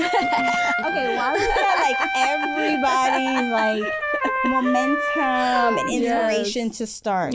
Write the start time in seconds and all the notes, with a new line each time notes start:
0.00 F5
0.83 G5
3.80 D#5
4.00 D5
4.20 C5
4.64 D5
5.53 C5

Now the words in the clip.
Okay, why was that like everybody's like momentum and inspiration to start?